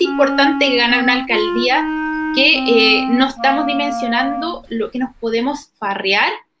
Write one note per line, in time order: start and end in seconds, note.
0.00 0.84 C#4
0.85 1.27 C4
1.28 1.69 F4
1.69 2.50 D#4
2.50 3.34 C4
3.35 4.61 A#3